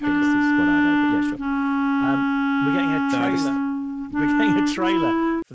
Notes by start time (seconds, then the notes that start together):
0.00 D4
1.37 C#4
4.10 D4
4.75 E4